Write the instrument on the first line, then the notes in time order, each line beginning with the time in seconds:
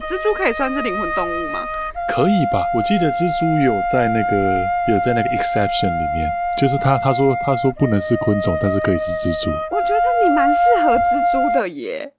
flute
0.00 D#5
1.94 F5
7.76 D#5
9.69 F5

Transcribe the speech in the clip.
蜘蛛可以算是灵魂动物吗？可以吧？我记得蜘蛛有在那个有在那个 exception 里面，就是他他说他说不能是昆虫，但是可以是蜘蛛。我觉得你蛮适合蜘蛛的耶。